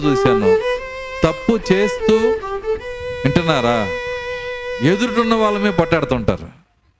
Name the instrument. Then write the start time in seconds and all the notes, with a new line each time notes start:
viola
0.02 G4
0.42 A4
0.60 B4
0.78 C5
1.63 B4
1.99 A4
2.41 G4
2.63 A4
2.80 B4